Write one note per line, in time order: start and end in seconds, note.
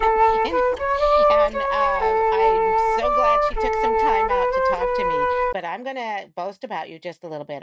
0.00 0.49 A4
0.50 0.75 B4
0.78 0.99 C#5
0.99 1.49 D5
1.53 2.00 C#5
2.00 3.01 A4
3.01 3.51 D5
3.56 4.28 A4
4.28 4.51 B4
4.51 4.76 C5
4.78 5.53 B4